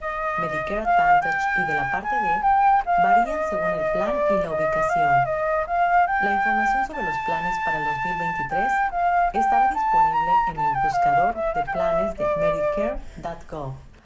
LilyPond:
\new Staff \with { instrumentName = "flute" } { \time 4/4 \tempo 4 = 148 dis''2 f''4 g''4~ | g''4 gis''4 g''4 f''4 | dis''2 d''4 dis''4 | f''4 dis''4 f''4 g''4~ |
g''4 a''2.~ | a''4 g''4 f''4 g''4 | a''4 ais''4 a''8 g''8 f''4 | e''8 f''16 g''16 e''4 d''2 | }